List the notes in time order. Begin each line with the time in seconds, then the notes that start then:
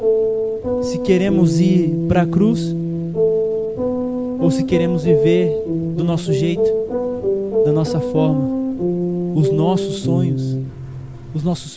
0.00 A3
0.63 B3
1.27 E3
3.14 A3
3.76 B3
4.38 C4
4.70 B3
5.04 A3
5.65 E3
5.96 F3
6.26 G3
6.56 A3
6.90 B3
7.22 G3
7.51 A3
7.85 B3
8.14 C4
8.78 F3
9.39 G3
10.03 C3